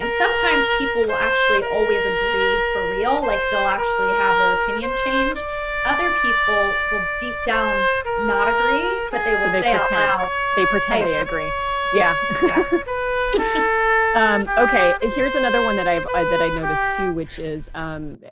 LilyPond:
\new Staff \with { instrumentName = "oboe" } { \time 4/4 \tempo 4 = 112 ais'2 c''4 ais'4~ | ais'2 c''4 ais'4~ | ais'4 c''4 d''2~ | d''2 c''4 ais'4~ |
ais'4 gis'4 c''4 cis''4~ | cis''8 c''8 cis''2. | b'4 a'2 g'4 | c''2 b'4 g'4 | }